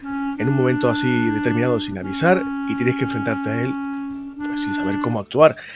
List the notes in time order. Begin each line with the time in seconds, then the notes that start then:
0.00 C#4
0.36 D4
2.01 C#4
4.36 D4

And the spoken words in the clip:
en un momento así determinado sin avisar y tienes que enfrentarte a él pues sin saber cómo actuar.